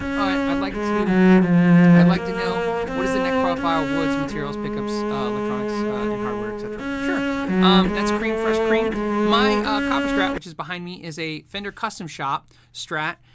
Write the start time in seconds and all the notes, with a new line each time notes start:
0.00 C#4
0.73 G#3
1.07 F#3
1.42 F3
2.16 A#3
2.87 C4
3.57 C#4
4.29 G#3
6.79 C#4
7.48 F#3
7.87 G#3
8.20 A3
8.93 G#3
9.64 C#4